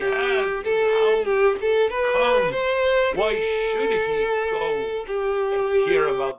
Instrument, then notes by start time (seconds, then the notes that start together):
violin
0.00 G4
0.64 A4
1.24 G4
1.61 A4
1.89 B4
2.51 C5
3.16 A4
5.07 G4